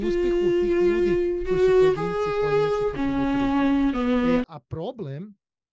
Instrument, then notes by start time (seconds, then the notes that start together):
viola
0.02 F4
1.45 F#4
1.95 G#4
2.95 C#4
3.93 B3